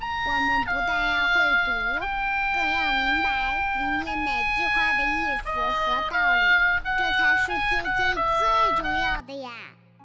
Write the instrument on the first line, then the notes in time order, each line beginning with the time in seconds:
oboe
0.00 A#5
0.66 F5
2.01 G5
4.06 G#5
5.45 D#5
6.12 F5
6.84 F#5
7.48 G#5
7.83 F#5
8.15 E5
8.83 F#5